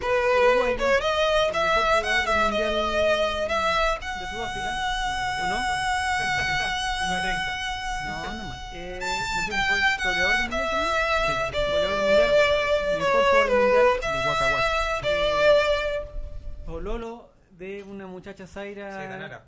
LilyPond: \new Staff \with { instrumentName = "violin" } { \time 4/4 \tempo 4 = 120 b'4. cis''8 dis''4 e''4 | fis''8 e''8 dis''2 e''4 | fis''1~ | fis''1~ |
fis''2 a''4 g''4 | fis''4 e''2 d''4~ | d''2 cis''4 b'4 | e''2 d''2 | }